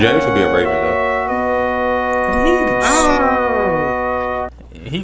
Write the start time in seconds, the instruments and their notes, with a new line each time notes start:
0.00 tuba A#3, trombone C#4, horn C#5, trumpet F#5
0.63 trombone F#4, trumpet E5
1.26 tuba B3, horn B4, trumpet D#5